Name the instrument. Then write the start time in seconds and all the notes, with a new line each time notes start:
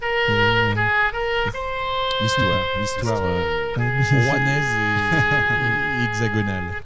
oboe
0.01 A#4
0.75 G#4
1.13 A#4
1.53 C5
3.04 A#4
3.78 G#4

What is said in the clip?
Et ouais, ça, c'est- L'histoire, l'histoire euh, rouennaise et, hexagonale.